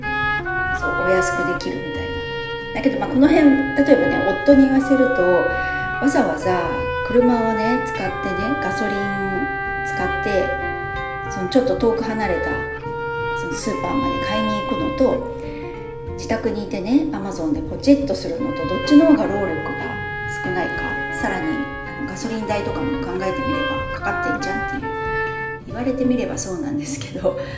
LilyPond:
\new Staff \with { instrumentName = "oboe" } { \time 4/4 \tempo 4 = 75 gis'8 fis'8 f'4 ais'2 | gis'2 fis'2 | b'4 a'4 g'2~ | g'2. a'4 |
ais'4 c''2 ais'4~ | ais'2. c''4 | gis'1 | ais'4 c''4 f'8 g'8 a'4 | }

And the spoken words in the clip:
そうお安くできるみたいな。だけどまあこの辺例えばね夫に言わせるとわざわざ車をね使ってねガソリン使ってそのちょっと遠く離れたそのスーパーまで買いに行くのと自宅にいてねアマゾンでポチッとするのとどっちの方が労力が少ないかさらにあのガソリン代とかも考えてみればかかってんじゃんっていう言われてみればそうなんですけど